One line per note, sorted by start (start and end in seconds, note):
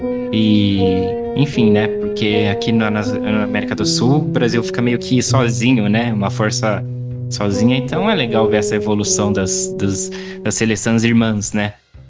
0.00 0.75 B3
0.77 1.52 A#3
1.53 2.28 G#3
2.31 3.03 A#3
3.03 3.76 B3
3.76 4.50 E3
4.50 5.25 F#3
5.28 7.52 B2
7.52 7.89 B3
7.93 8.27 A#3
8.27 9.02 G#3
9.03 10.53 F#3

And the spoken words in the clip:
E, enfim, né? Porque aqui na, na, América do Sul, o Brasil fica meio que sozinho, né? Uma força sozinha. Então é legal ver essa evolução das, das, das seleções irmãs, né?